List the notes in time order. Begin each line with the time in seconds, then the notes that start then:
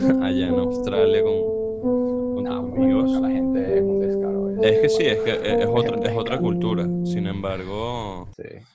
0.00 C4
0.48 B3
0.93 A3
1.82 B3
2.75 C4
3.67 G3
4.56 A3
5.48 A#3
6.38 F3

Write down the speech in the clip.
allá en Australia con, con tus amigos. la gente es un descaro. Es, que sí, es que e, es, otra, es otra cultura. Sin embargo, sí.